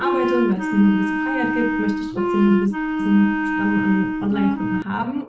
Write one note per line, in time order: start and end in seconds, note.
0.00 0.54 F4
0.56 2.13 D#4
2.13 2.67 F4
2.70 4.30 D#4
4.30 4.55 C#4
4.55 4.82 D#4